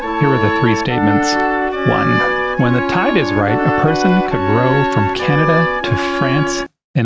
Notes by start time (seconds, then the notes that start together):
0.00 A3 E4 C#5 A5
0.87 D4 A4 F#5
1.31 F#4
1.71 C#4 D5 G#5
2.16 B3
2.57 C#4 F4 C#5
3.02 D4
3.44 F#4 A4 F#5
3.86 B4
4.29 C#4 C#5 A5
5.16 B3 D5 G#5
5.80 C#4 F4 C#5